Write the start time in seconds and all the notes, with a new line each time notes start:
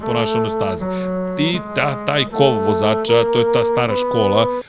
0.00 A3
0.79 F#3
1.52 G#3
2.31 A3
3.06 A#3
3.87 B3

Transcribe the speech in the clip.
ponašao na stazi. Ti, ta, taj kov vozača, to je ta stara škola,